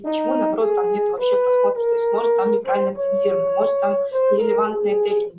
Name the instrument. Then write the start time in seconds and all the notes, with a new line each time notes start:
horn
0.03 D#4
0.58 G#4
1.18 B4
1.75 A#4
2.64 C5
2.94 C#5
4.11 C5
4.39 A#4
4.70 G#4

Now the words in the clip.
почему, наоборот, там нет вообще просмотров. То есть может там неправильно оптимизировано, может там нерелевантные теги,